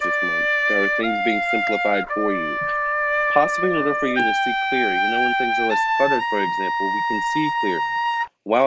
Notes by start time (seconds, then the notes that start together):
0.00 D5
1.02 F5
2.09 D5
4.15 G5
5.70 A5
6.18 A#5